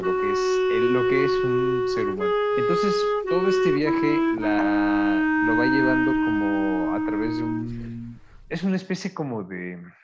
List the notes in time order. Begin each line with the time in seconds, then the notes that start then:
0.00 F#4
2.17 G#4
3.23 F#4
3.83 E4
4.38 D#4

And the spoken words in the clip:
lo que es, el, lo que es un ser humano. Entonces, todo este viaje la, lo va llevando como a través de un... Es una especie como de,